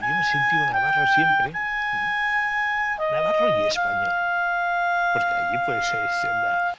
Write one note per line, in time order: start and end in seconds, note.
0.00 0.72 G#5
0.72 1.47 G5
1.52 2.98 G#5
2.98 3.73 D#5
3.74 6.74 F5